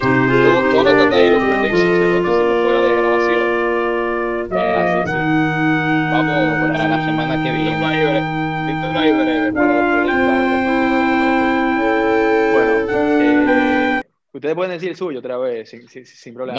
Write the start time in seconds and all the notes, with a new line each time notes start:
0.00 C3 D#4 G4 C5
0.27 F4 G#4
0.54 C4 D#4 G4
0.83 A#3 D4 D5
1.09 A3 C4 F4 D#5
1.39 G3 G4
1.69 F3 F4 A4
2.23 A#3 A#4 D5
4.49 F#3 A#3 D#5
4.75 F3
5.04 D#3 D#4 F#5
6.73 G5
8.95 D#4
9.54 D4 F4 F5
10.07 C4 C5 G5
10.64 E4
11.76 C#4 A4
12.87 D4 F#5
13.44 B3 B4 G5